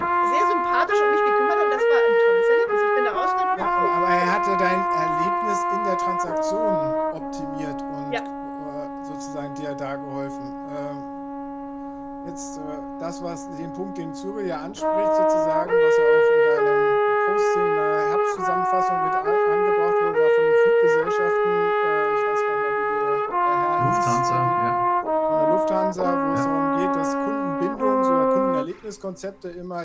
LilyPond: \new Staff \with { instrumentName = "trombone" } { \time 4/4 \tempo 4 = 67 f'4 gis'4 ais'4 gis'8 fis'8 | f'2. dis'4 | cis'1~ | cis'1~ |
cis'8 dis'4 ais'4 gis'4.~ | gis'8 fis'4 gis'4 ais'4 gis'8~ | gis'2 f'2 | dis'4 cis'2 c'4 | }